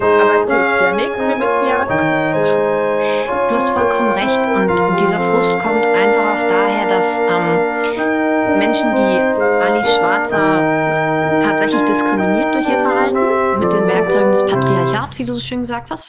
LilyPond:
<<
  \new Staff \with { instrumentName = "trumpet" } { \time 4/4 \tempo 4 = 128 c''4 f''4 gis''2 | g''4 gis''2. | g''2 f''2~ | f''1~ |
f''4 g''2. | f''2 g''2~ | g''4 gis''4 g''4. f''8 | e''4 d''2 c''4 | }
  \new Staff \with { instrumentName = "horn" } { \time 4/4 gis'2. cis''4~ | cis''4 c''2 cis''4~ | cis''4 c''8 ais'4 g'8 a'4 | ais'1~ |
ais'2. c''4~ | c''4 ais'2.~ | ais'2. g'4~ | g'4 a'4 g'2 | }
  \new Staff \with { instrumentName = "trombone" } { \time 4/4 dis'4 cis'4. dis'8 f'4 | dis'2. f'4~ | f'4 e'4 f'4 c'4 | d'1~ |
d'4 dis'2.~ | dis'4 d'4 dis'2~ | dis'4 f'4 dis'4 d'4 | c'4. b16 a16 b4 e'4 | }
  \new Staff \with { instrumentName = "tuba" } { \time 4/4 gis4 cis'4. c'8 ais4 | dis4 gis2 cis'8 c'8 | ais4 c'4 f2 | ais1~ |
ais4 dis'4 d'4 c'4 | gis4 ais4 dis2 | dis'4 d'4 dis'4 b4 | c'4 f4 g4 c4 | }
>>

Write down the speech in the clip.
Aber es hilft ja nichts. Wir müssen ja was anders machen. Du hast vollkommen recht. Und dieser Frust kommt einfach auch daher, dass ähm, Menschen, die Ali Schwarzer äh, tatsächlich diskriminiert durch ihr Verhalten mit den Werkzeugen des Patriarchats, wie du so schön gesagt hast,